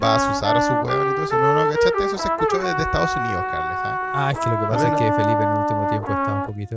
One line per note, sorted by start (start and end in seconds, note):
0.00 0.43 C#4
0.43 0.86 D4
0.88 1.30 G4
1.30 1.73 A4
1.74 1.94 A#4
1.94 2.15 G4
2.18 2.39 E4
2.39 2.49 A4
2.49 2.59 G4
2.61 4.33 F#4
4.34 4.73 E4
4.73 6.02 D4
6.06 6.49 C#4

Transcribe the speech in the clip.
va a asusar a su weón y todo eso. No, no, ¿cachaste? Eso se escuchó desde Estados Unidos, Carles. ¿ah? Ah, es que lo que pasa es no- que Felipe en el último tiempo estaba un poquito